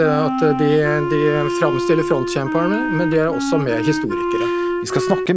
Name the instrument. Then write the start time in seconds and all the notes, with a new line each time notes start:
clarinet
0.00 C4
0.81 F4
2.41 D#4
3.27 C#4
3.65 D#4
4.07 F4
4.85 F#4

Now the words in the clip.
at, de, de framstiller frontkjemperne, men de er også med historikere. Vi skal snakke